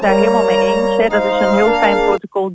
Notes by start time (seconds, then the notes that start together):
0.00 G3 A#3 C#5 A#5
1.09 G#3 D#4 C5 F5
1.63 A#3 D4 A#4
1.91 G#4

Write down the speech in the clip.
daar helemaal mee eens. Hè. Dat is een heel fijn protocol,